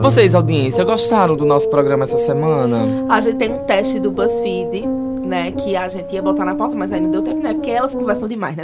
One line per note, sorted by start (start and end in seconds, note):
0.00 0.68 A#2
0.71 1.38 A#3
1.38 2.07 A3
2.08 2.76 A#3
2.76 3.45 C4
3.46 3.79 C#4
3.79 4.14 C4
4.17 4.81 A#3
4.81 5.50 C4
5.53 6.20 C#4
6.20 6.89 D4
6.91 7.57 D#4
7.57 7.92 C#4
7.92 8.26 B3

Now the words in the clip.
Vocês, audiência, gostaram do nosso programa essa semana? A gente tem um teste do BuzzFeed, né? Que a gente ia botar na pauta, mas aí não deu tempo, né? Porque elas conversam demais, né?